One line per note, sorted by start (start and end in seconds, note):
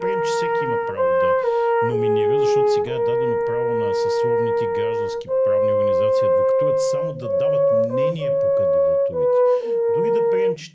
0.00 0.95 A#4
0.96 1.43 C5
1.43 1.90 A#4
1.90 2.86 G#4
2.86 5.26 A#4
5.27 7.19 C5
7.21 7.89 C#5
7.89 8.13 C5
8.18 9.12 C#5
9.12 9.60 B4
9.60 10.56 A#4